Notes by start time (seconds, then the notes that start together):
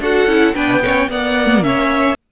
0.00 D4 F#4 A4 F#5
0.26 C#4 E4
0.54 B3 D4 B4 G5
0.82 C#4 C#5
1.07 A#3 B3 D5 F#5
1.62 C#4 C#5 E5